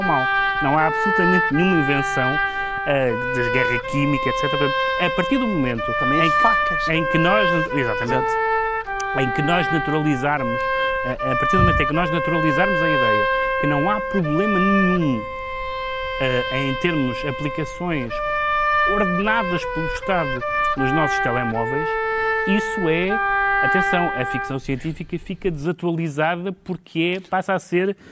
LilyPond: \new Staff \with { instrumentName = "oboe" } { \time 4/4 \tempo 4 = 78 g'4 a'4 g'2 | b'4 c''2~ c''8 d''8~ | d''4 c''4 b'8 a'4 g'8~ | g'4. c''4 d''4 c''8~ |
c''2~ c''8 d''4 c''8~ | c''2.~ c''8 d''8~ | d''4 c''8 b'8 c''8 d''8 g'4 | a'2 g'2 | }